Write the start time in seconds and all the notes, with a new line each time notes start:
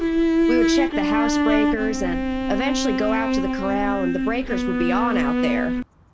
0.00 E4
0.92 D4
1.76 C4
4.48 B3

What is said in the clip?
We would check the house breakers and eventually go out to the corral, and the breakers would be on out there.